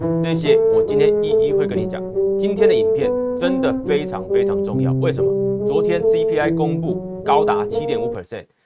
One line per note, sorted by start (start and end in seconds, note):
0.00 0.41 E3
0.44 0.86 A3
0.87 1.29 G#3
1.29 1.47 A3
1.47 1.69 G3
1.73 2.13 F#3
2.13 2.56 G3
2.57 3.00 A3
3.01 3.41 B3
3.41 3.84 C4
3.85 4.28 F#3
4.28 4.71 G3
4.72 5.15 C3
5.16 5.58 G3
5.58 5.99 G#3
5.99 6.41 A3
6.41 6.84 E3
6.86 7.24 F#3
7.24 7.67 G#3
7.71 8.14 A#3